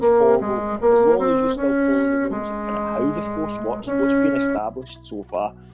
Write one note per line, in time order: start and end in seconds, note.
0.00 0.38 A#3
0.40 0.78 G#3
0.80 1.18 A#3
1.18 1.56 C4
1.56 2.30 C#4
2.30 3.82 G#3
3.86 4.58 C#4